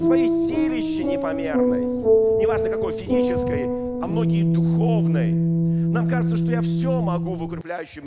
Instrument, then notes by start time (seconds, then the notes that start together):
tuba
0.00 E4
0.52 D#4
1.02 C#4
1.53 B3
2.02 A3
3.09 B3
4.06 E3